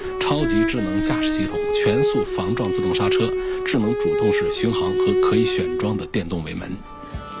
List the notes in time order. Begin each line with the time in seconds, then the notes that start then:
0.00 F#4
0.39 E4
0.74 D#4
1.49 G#4
2.26 F#4
3.80 G#4
4.55 F#4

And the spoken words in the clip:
超级智能驾驶系统、全速防撞自动刹车、智能主动式巡航和可以选装的电动尾门。